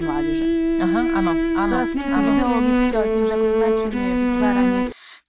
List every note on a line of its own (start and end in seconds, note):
0.00 1.96 E4
1.96 2.45 C#4
2.45 2.93 B3
2.93 3.91 A3
3.92 4.90 B3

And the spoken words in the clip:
mládeže. Aha, áno, áno. Teraz nemyslím áno. ideologicky, ale tým, že ako to nadšenie, vytváranie. Mm-hmm.